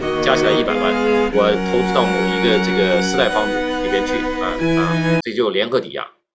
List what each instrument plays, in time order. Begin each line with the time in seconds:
0.00 cello D#3, viola A#3, violin F#4 D#5
0.65 cello G#3, viola B3, violin G#4 F5
1.31 cello F#3, viola C#4, violin A#4 F#5
3.26 cello B3, viola D#4, violin B4
4.58 cello E3, viola E4, violin G#5
4.89 viola D#4